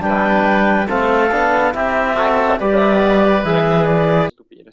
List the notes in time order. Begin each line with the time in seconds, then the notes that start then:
0.00 G3 D4 B4 G5
0.86 A3 C4 A4 F5
1.31 B3 D4
1.72 C4 E4 G4 E5
2.15 F#4 A4
2.59 G3 G4 B4 D5
3.44 E3 G#4 E5
3.85 D5